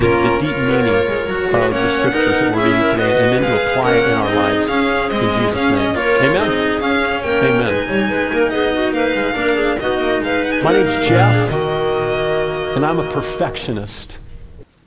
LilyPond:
<<
  \new Staff \with { instrumentName = "violin" } { \time 4/4 \tempo 4 = 141 ais'4 cis''2. | fis''2 e''4 dis''4 | f''4 fis''4 dis''4 f''4 | dis''4 f''8 dis''8 cis''4 dis''4 |
f''4 g''4 gis''2 | dis''4 f''2 dis''4 | f''8 fis''16 gis''16 fis''8 f''4. dis''4~ | dis''1 | }
  \new Staff \with { instrumentName = "clarinet" } { \time 4/4 f'4 ais'2~ ais'8 b'8 | cis''4 ais'4 gis'8 ais'8 b'4~ | b'4 ais'4 gis'2~ | gis'2 ais'4 gis'4~ |
gis'4 ais'4 b'8 cis''8 b'8 ais'8 | gis'8 fis'8 b'4 ais'8 gis'8 fis'4 | b'4 ais'4. gis'8 fis'4~ | fis'1 | }
  \new Staff \with { instrumentName = "cello" } { \time 4/4 cis'4 f'2 fis'4 | cis'4 dis'4 e'4 fis'4 | gis'4 cis'4 dis'4 cis'4 | gis4 cis'4 f'4 dis'4 |
cis'2 dis'2~ | dis'2 d'4 dis'4~ | dis'2 d'4 ais4~ | ais1 | }
  \new Staff \with { instrumentName = "double bass" } { \time 4/4 ais4. b8 ais8 gis8 fis8 gis8 | ais4 b4 cis'4 b4 | gis4 ais4 c'4 cis'4 | c'4 cis'4 ais4 c'4 |
cis'4 ais4 gis8 g8 gis8 ais8 | b4 ais8 gis8 ais4 b8 ais8 | gis4 ais4 ais,4 dis4~ | dis1 | }
>>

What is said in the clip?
the, the deep meaning of the scriptures that we're reading today and, and then to apply it in our lives in Jesus' name. Amen. Amen. My name's Jeff, and I'm a perfectionist.